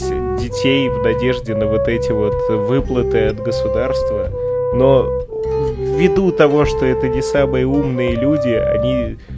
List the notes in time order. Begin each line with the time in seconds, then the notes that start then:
0.00 F#4
0.49 B4
1.46 C#5
1.90 B4
2.87 G4
3.36 C5
4.30 B4
5.28 A4
5.76 G4
6.24 A4
7.68 A#4
7.94 C5
8.14 D5